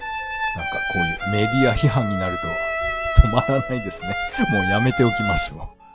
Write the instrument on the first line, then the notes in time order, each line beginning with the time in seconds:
violin
0.00 A5
0.58 G5
1.19 F5
1.76 E5
4.01 F5
4.32 G5
4.90 F5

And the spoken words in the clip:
なんかこういうメディア批判になると止まらないですね。もうやめておきましょう。